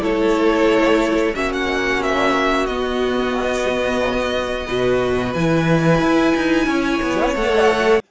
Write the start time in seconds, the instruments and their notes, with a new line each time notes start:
0.00 cello A3, viola E4, violin A4 C#5
1.34 cello A#3, viola C#4, violin F#4 E5
1.53 violin F#5
2.02 violin E5
2.66 cello B3, viola B3, violin D#5
4.66 cello B2, viola F#4, violin B4
5.33 cello E3, viola E4, violin G#5
6.01 cello E4
6.36 cello D#4
6.66 cello C#4, violin C#5
7.02 cello B3
7.34 cello A3, viola A4, violin F#5